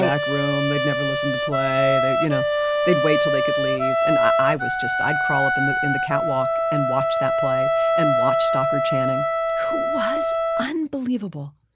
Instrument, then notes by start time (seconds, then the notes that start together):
clarinet
0.01 D5
1.51 E5
2.28 D5
3.78 E5
4.58 F#5
6.08 E5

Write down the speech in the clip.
the back room. They'd never listen to play. They, you know, they'd wait till they could leave. And I, I was just, I'd crawl up in the in the catwalk and watch that play and watch Stockard Channing, who was unbelievable.